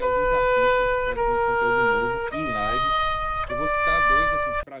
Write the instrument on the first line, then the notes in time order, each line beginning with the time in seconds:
oboe
0.00 B4
1.15 A#4
2.31 D#5
3.48 D5